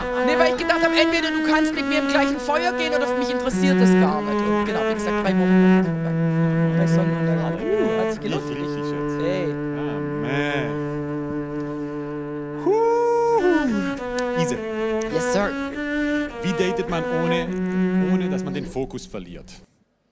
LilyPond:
\new Staff \with { instrumentName = "cello" } { \time 4/4 \tempo 4 = 103 b4 e'4 dis'4 cis'4 | b2 fis4 gis4 | a8 gis8 fis4 e2~ | e4 a4 d2~ |
d1~ | d2. d'8 cis'8 | b4 a4 b8 cis'8 d'4 | ais4 b4 fis2 | }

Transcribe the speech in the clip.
Nee, weil ich gedacht habe, entweder du kannst mit mir im gleichen Feuer gehen oder mich interessiert das gar nicht. Und genau, wie gesagt, drei Wochen, dann war es vorbei. Come on, Bei. Sonnenuntergang. Uh, hat sich gelohnt Ich für lieb dich. dich, Schatz. Hey. Amen. Huh. Ise, Yes, sir. wie datet man ohne, ohne, dass man den Fokus verliert?